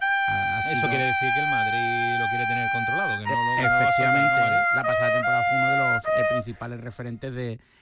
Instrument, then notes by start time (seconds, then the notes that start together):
trumpet
0.00 G5
3.24 A#5
3.62 F5
4.83 D#5
5.22 F5
6.04 D#5